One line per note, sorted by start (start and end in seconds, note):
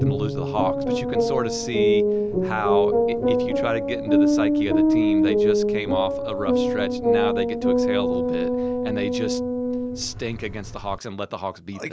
0.00 0.57 C#3
0.57 0.86 C#4
0.86 1.14 B3
1.14 1.72 A#3
1.72 2.31 G#3
2.33 2.63 F#3
2.63 2.91 G#3
2.91 3.21 A#3
3.22 3.49 B3
3.49 4.07 C#4
4.07 4.66 D4
4.70 5.27 D#4
5.27 5.86 G#3
5.88 6.46 C#4
6.46 7.03 B3
7.03 7.61 A#3
7.61 9.97 B3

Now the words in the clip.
them to lose to the Hawks, but you can sort of see how if you try to get into the psyche of the team, they just came off a rough stretch. Now they get to exhale a little bit, and they just stink against the Hawks and let the Hawks beat like, them.